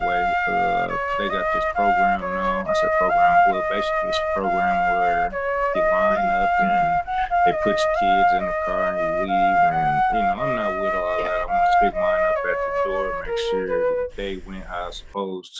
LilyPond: \new Staff \with { instrumentName = "flute" } { \time 4/4 \tempo 4 = 136 f''2 cis''4 dis''4 | f''4 cis''4 dis''4 f''4 | dis''2 f''2 | cis''4 dis''4 f''2 |
fis''8 f''8 dis''4 f''4 dis''4~ | dis''4 f''4 fis''4 f''8 dis''8~ | dis''2 f''4 dis''4 | cis''2 ais'4 b'4 | }